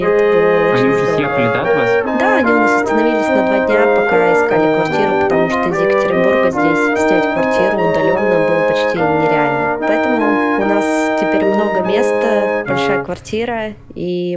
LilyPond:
<<
  \new Staff \with { instrumentName = "trumpet" } { \time 4/4 \tempo 4 = 147 dis''2. f''4 | g''4 gis''4 f''4 g''4~ | g''4 f''2 g''4~ | g''4 dis''4 d''4 dis''4 |
f''4 g''4 gis''4 ais''4 | gis''2 f''2 | g''4 gis''4 g''2 | ais''4 gis''2 f''4 | }
  \new Staff \with { instrumentName = "horn" } { \time 4/4 c''2. cis''4~ | cis''4 c''4 ais'2 | c''2 ais'2 | g'4. c''8 b'4 c''4 |
ais'2 c''4 cis''4 | c''2 ais'2~ | ais'1~ | ais'4 c''2 gis'4 | }
  \new Staff \with { instrumentName = "trombone" } { \time 4/4 gis'1 | ais'4 dis'4 f'4 dis'4~ | dis'2 d'4 dis'4 | d'4 dis'8 f'8 g'2 |
f'4 dis'2.~ | dis'2 d'2 | dis'4 f'4 dis'2~ | dis'2. cis'4 | }
  \new Staff \with { instrumentName = "tuba" } { \time 4/4 gis2. cis'4 | ais4 c'4 d'4 dis'4 | c'4 gis4 ais4 dis4 | b4 c'4 g4 c'4 |
d'4 dis'8 d'8 c'8 ais8 gis8 g8 | gis2 ais2 | dis'4 d'4 dis'2 | g4 gis2 cis4 | }
>>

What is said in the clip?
это было очень Они уже здорово. съехали, да, от вас? Да, они у нас остановились на два дня, пока искали квартиру, потому что из Екатеринбурга здесь снять квартиру удаленно было почти нереально. Поэтому у нас теперь много места, большая квартира, и